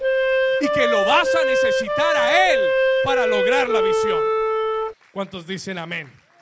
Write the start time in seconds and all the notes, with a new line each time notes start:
0.00 C5
0.62 D5
1.22 C5
1.86 D5
2.45 C5
3.07 B4
3.67 A4